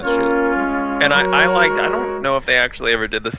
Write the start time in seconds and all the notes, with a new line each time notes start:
0.00 A#3 C#4 F4 C#5
0.55 G#3
1.12 F#3 F#4 A#4
1.67 G#3